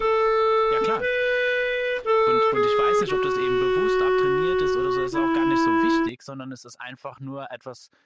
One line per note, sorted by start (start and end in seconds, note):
0.00 0.99 A4
0.99 2.01 B4
2.04 2.53 A4
2.53 3.04 G#4
3.06 5.10 F#4
5.12 6.09 E4